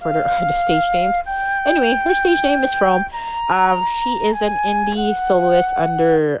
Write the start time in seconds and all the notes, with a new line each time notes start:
0.00 F5
1.25 G5
3.11 A#5
4.32 G#5
4.95 F#5